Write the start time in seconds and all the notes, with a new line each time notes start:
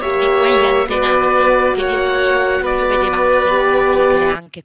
0.00 A#3 G4 C#5 E5
0.87 B3 F#4 B4 D5
1.73 A#3 C#5 F#5
2.61 B3 B4 D5
3.48 G4